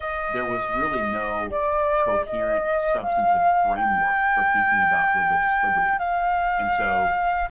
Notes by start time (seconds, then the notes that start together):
0.00 D#5
1.50 D5
2.25 D#5
3.01 F5
3.76 G5
5.98 F5